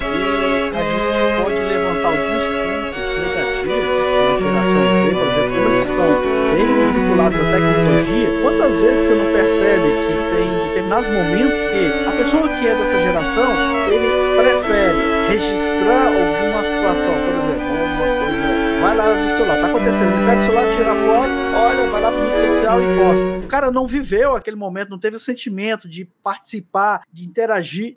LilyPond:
<<
  \new Staff \with { instrumentName = "violin" } { \time 4/4 \tempo 4 = 82 e''4 dis''4 e''2 | fis''4 d''4 cis''4 d''8 cis''8 | b'2 e''8. d''16 cis''4~ | cis''2. fis''4~ |
fis''4 g''4 fis''8. e''16 d''4 | e''4 fis''2. | g''2 fis''4 e''4~ | e''4 fis''4 d''4 cis''4 | }
  \new Staff \with { instrumentName = "violin" } { \time 4/4 cis''4 c''4 cis''2~ | cis''4 b'4 ais'4 b'4 | fis'4 e'8 fis'8 gis'4 a'4~ | a'1~ |
a'4 b'4 cis''4 b'4 | a'1 | b'4 a'2 b'4 | a'8 g'8 fis'4. gis'8 ais'4 | }
  \new Staff \with { instrumentName = "viola" } { \time 4/4 gis'1 | fis'2.~ fis'8 e'8 | d'8 cis'8 b4 e'2~ | e'2. d'4~ |
d'2 cis'4 fis'4 | e'4 d'2.~ | d'4 e'4 d'2 | cis'2 d'8 e'8 fis'4 | }
  \new Staff \with { instrumentName = "cello" } { \time 4/4 cis'4 gis4 cis'2 | ais4 b4 fis4 b,4 | b8 a8 gis8 fis8 e4 a4~ | a2. d'4 |
cis'4 b4 ais4 b4 | cis'4 d'2 c'4 | b4 cis'4 d'4 g4 | a4 ais4 b4 fis4 | }
>>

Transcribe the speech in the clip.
E a gente pode levantar alguns pontos negativos na geração Z, por exemplo, como eles estão bem vinculados à tecnologia. Quantas vezes você não percebe que tem determinados momentos que a pessoa que é dessa geração, ele prefere registrar alguma situação, por exemplo, uma coisa, vai lá do celular, tá acontecendo, ele pega o celular, tira a foto, olha, vai lá para mídia social e posta. O cara não viveu aquele momento, não teve o sentimento de participar, de interagir.